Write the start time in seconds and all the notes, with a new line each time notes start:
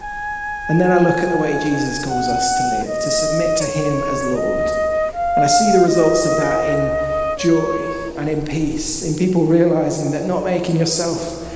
0.00 G#5
2.07 F#5
2.85 D#5
3.60 C#5
4.35 D#5
5.12 F5
5.87 D#5
7.37 C#5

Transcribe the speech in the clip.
And then I look at the way Jesus calls us to live, to submit to Him as Lord. And I see the results of that in joy and in peace, in people realizing that not making yourself